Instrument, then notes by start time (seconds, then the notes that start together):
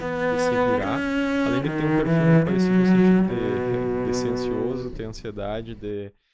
cello
0.00 B3
0.83 C#4
1.65 D#3
2.05 E3
2.48 F#3
3.28 B2